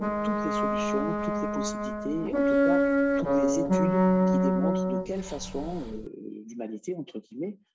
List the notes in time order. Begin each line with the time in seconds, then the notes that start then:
0.00 G#3
2.31 C#4
3.22 C#3
3.68 F#3